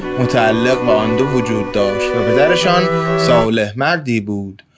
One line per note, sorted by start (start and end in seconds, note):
0.00 1.72 B2
0.00 1.74 D4
0.00 1.74 F#4
0.00 1.76 B4
1.72 2.59 B3
1.72 2.59 F#4
1.72 3.04 B4
1.72 2.61 D5
2.59 3.47 E3
2.59 3.46 G4
2.59 3.47 E5
3.04 3.47 C#5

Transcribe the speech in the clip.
متعلق به آن دو وجود داشت و پدرشان صالح مردی بود